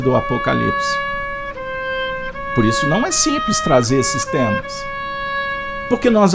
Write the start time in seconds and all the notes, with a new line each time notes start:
0.00 C#5
1.55 C5
2.33 C#5
3.09 D#5
3.87 C#5
4.26 C5
4.62 C#5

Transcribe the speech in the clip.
do Apocalipse. Por isso não é simples trazer esses temas, porque nós